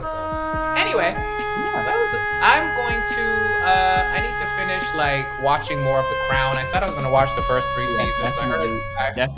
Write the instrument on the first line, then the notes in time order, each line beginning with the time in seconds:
oboe
0.00 D#4
1.12 G#4
5.66 C5
6.81 C#5